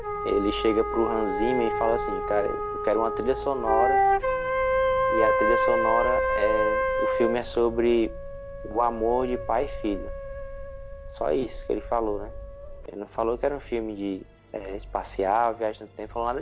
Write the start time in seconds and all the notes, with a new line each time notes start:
0.00 G#4
3.66 G4
4.22 C5
7.35 C#5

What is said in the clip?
ele chega pro Hans Zimmer e fala assim, cara, eu quero uma trilha sonora e a trilha sonora é o filme é sobre o amor de pai e filho. Só isso que ele falou, né? Ele não falou que era um filme de é, espacial, viagem no tempo, falou nada